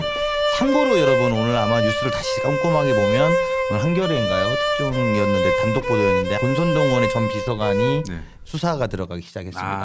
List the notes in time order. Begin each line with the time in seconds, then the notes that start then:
0.00 D5
0.65 C5
1.34 D5
2.22 C5
4.02 D5
4.92 C5
5.83 B4
6.23 C5
7.60 B4